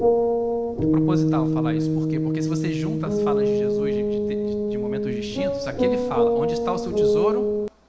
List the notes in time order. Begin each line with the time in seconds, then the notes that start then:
0.00 A#3
0.78 D#3
3.05 G#3
5.35 C#4
5.78 B3
6.13 A#3
6.91 G#3